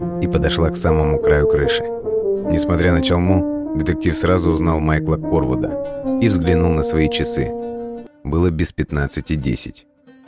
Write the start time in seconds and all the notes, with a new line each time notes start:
0.00 F3
0.85 A#3
1.21 A3
1.63 A#3
2.04 A3
2.23 G3
2.44 D4
2.81 C4
3.26 D4
3.65 D#4
4.41 D#3
5.23 D#4
5.67 C#4
6.03 C4
6.43 A#3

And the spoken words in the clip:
и подошла к самому краю крыши. Несмотря на чалму, детектив сразу узнал Майкла Корвуда и взглянул на свои часы. Было без 15.10.